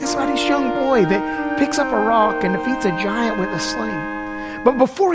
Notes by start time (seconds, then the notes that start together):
0.00 D4 F4 A#4 F5
0.87 D#4 G5
1.35 D4
1.76 C4 C5
2.19 A#3
2.67 G#3
3.07 G#5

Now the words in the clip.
this about this young boy that picks up a rock and defeats a giant with a sling. But before